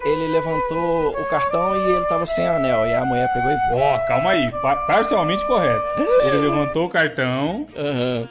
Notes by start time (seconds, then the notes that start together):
0.00 B4
1.12 C#5
1.49 D5
2.26 E5
3.00 F#5
3.75 E5
4.51 D5